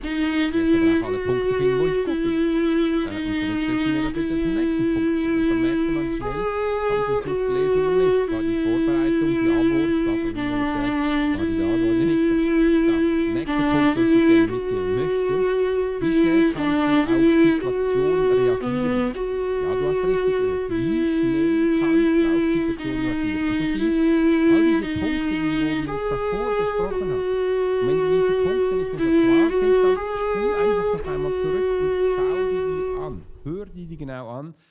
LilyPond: \new Staff \with { instrumentName = "viola" } { \time 4/4 \tempo 4 = 58 dis'8 e'8 fis'4 e'4 dis'4 | e'2 gis'4 fis'4 | e'2 d'4 e'4~ | e'4 d'8 e'8 fis'4. e'8 |
d'8 e'8 fis'4 b8 fis'4. | e'2 dis'4 e'4 | dis'4 gis'4 fis'2 | e'8 fis'8 gis'4 fis'2 | }